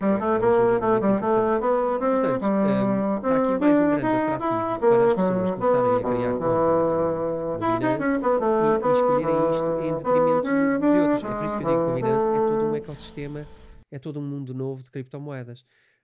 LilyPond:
\new Staff \with { instrumentName = "bassoon" } { \time 4/4 \tempo 4 = 150 g8 a8 ais4 a8 g8 a4 | b4 c'4 g2 | c'4 d'4 dis'4 e'4 | ais4 fis4 b4 b,4 |
e2. e'8 dis'8 | cis'8 b8 a4 b4 e4~ | e4 b4 cis'4 d'4 | gis4 e4 a2 | }